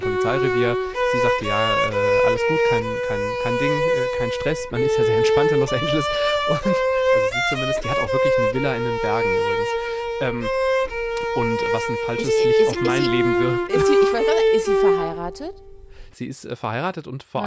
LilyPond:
\new Staff \with { instrumentName = "violin" } { \time 4/4 \tempo 4 = 127 fis'2 b'4 cis''4 | b'4 ais'4 b'2~ | b'2 a'2 | d''2 c''4. f''8 |
dis''8 cis''8 c''4 ais'2~ | ais'2 c''4 ais'4~ | ais'2 a'4 f'4~ | f'4 g'4 a'4 g'4 | }